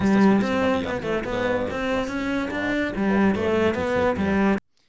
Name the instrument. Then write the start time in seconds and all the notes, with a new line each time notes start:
cello
0.00 G3
0.41 C4
0.84 B3
1.02 A3
1.24 B3
1.70 C4
2.07 C#4
2.50 D4
2.96 G3
3.35 A3
3.74 B3
4.16 G3